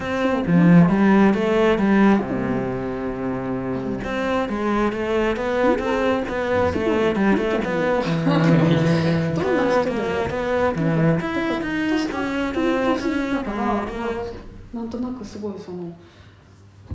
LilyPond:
\new Staff \with { instrumentName = "cello" } { \time 4/4 \tempo 4 = 134 c'4 f4 g4 a4 | g4 c2.~ | c4 c'4 gis4 a4 | b4 c'4 b4 a4 |
g8 a8 b4 e2~ | e4 b4 ais4 b4 | e4 e'4 dis'4 cis'4 | c'4 cis'4 gis4 ais4 | }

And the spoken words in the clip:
そうなんか多分あのみんなうんねすごいいいと思うどんな人でもなんかだから私はこの年だからまあなんとなくすごいその